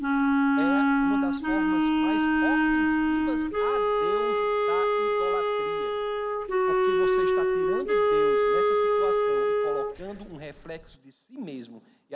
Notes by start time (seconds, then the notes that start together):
0.00 C#4
1.40 D#4
3.50 G#4
6.48 F#4
7.85 G#4